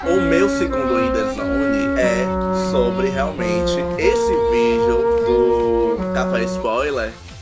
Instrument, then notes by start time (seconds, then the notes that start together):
bassoon
0.02 C#4
0.68 C4
1.35 C#4
2.01 F#3
3.37 F3
4.00 A#3
5.97 F#3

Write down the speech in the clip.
O meu segundo In The Zone é sobre realmente esse vídeo do Café Spoiler